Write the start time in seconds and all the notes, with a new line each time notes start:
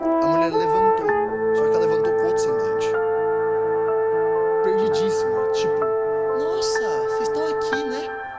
0.00 E4
0.51 A4
1.02 G#4
1.29 A4